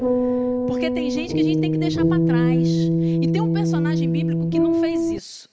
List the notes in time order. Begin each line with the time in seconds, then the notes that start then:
0.00 B3
1.30 D#3
1.94 E3
4.52 E4